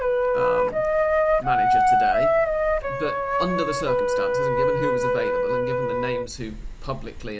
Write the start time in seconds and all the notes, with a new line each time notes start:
0.00 B4
0.71 D#5
1.43 F#5
2.12 E5
2.45 D#5
2.82 C#5
3.85 B4